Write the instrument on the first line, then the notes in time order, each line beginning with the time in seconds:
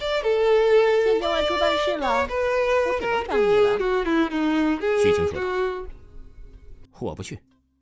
violin
0.00 D5
0.22 A4
1.21 D5
2.02 C#5
2.28 B4
2.99 A#4
3.31 G#4
3.80 F#4
4.05 E4
4.30 D#4
4.80 G#4
5.34 F#4